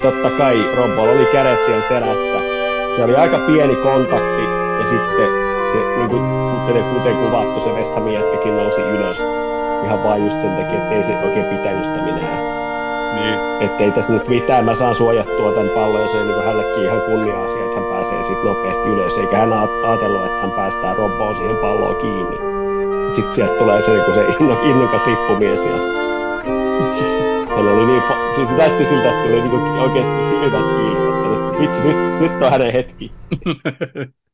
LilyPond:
<<
  \new Staff \with { instrumentName = "oboe" } { \time 4/4 \tempo 4 = 59 e''4 f''4 g''4 f''8 dis''8 | d''2 c''2 | f''2 g''2 | f''2 d''4 f''4~ |
f''4 d''2.~ | d''2~ d''8 dis''8 f''4 | d''4 f''4 dis''4 d''4 | c''4 ais'2 a'4 | }
  \new Staff \with { instrumentName = "violin" } { \time 4/4 c''2 d''4 c''4~ | c''4 b'4 g'2 | c''4 ais'2.~ | ais'2. c''8 ais'8 |
c''4 ais'2.~ | ais'2. c''4 | ais'4 f'4 g'8 a'8 ais'4 | a'4 ais'8 gis'8 g'4 f'4 | }
  \new Staff \with { instrumentName = "trombone" } { \time 4/4 g'4 a'4 g'2 | gis'4 g'8 f'8 dis'2~ | dis'4 d'4 dis'2 | d'2 g'4 f'4~ |
f'1~ | f'2 g'4 f'4~ | f'4 c'8 d'8 dis'4 f'4~ | f'2 c'2 | }
  \new Staff \with { instrumentName = "tuba" } { \time 4/4 c'4 a4 b4 c'4 | f4 g4 c4 c'8 ais8 | a4 ais4 dis8 f8 g8 dis8 | ais2. a4~ |
a4 ais2.~ | ais4 a4 g4 a4 | ais4 a4 c'4 ais4 | f8 dis8 d4 e4 f4 | }
>>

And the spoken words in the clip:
totta kai, Robbolla oli kädet siellä selässä, se oli aika pieni kontakti ja sitten se, niin kuin, kuten kuvattu, se West Hamin jätkäkin nousi ylös ihan vaan just sen takia, että ei se oikein pitänyt sitä minä. Niin. Että ei tässä nyt mitään, mä saan suojattua tämän pallon ja se niin hänellekin ihan kunnia-asia, että hän pääsee sitten nopeasti ylös, eikä hän ajatellut, että hän päästää Robboon siihen palloon kiinni. Sitten sieltä tulee se, niin se innokas lippumies sieltä. Hän oli niin, siis näytti siltä, että sillä oli niin oikein silmät kiilu, että nyt, vitsi, nyt, nyt on hänen hetki.